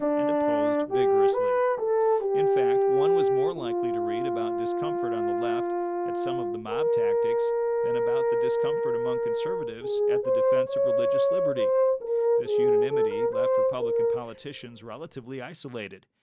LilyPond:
\new Staff \with { instrumentName = "horn" } { \time 4/4 \tempo 4 = 135 d'2 g'4 b'4 | a'4 g'2. | f'1~ | f'2. ais'4~ |
ais'1~ | ais'2 gis'4 c''4 | cis''2 c''4 ais'4 | gis'4 a'8 ais'8 c''4 ais'4 | }